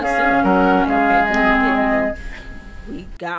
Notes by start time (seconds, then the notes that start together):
0.00 C#4 G#4 F5
0.43 F#3 A#4 F#5
0.87 G#3 G#4 F5
1.25 C4 D#5
1.65 C#5
1.74 D#5